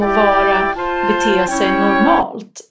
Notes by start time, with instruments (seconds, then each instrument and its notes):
0.00 bassoon E4, clarinet G4, oboe D5, flute G5
0.74 clarinet F4, bassoon F4, oboe C5, flute A5
1.47 bassoon C#4, clarinet E4, oboe C#5, flute G5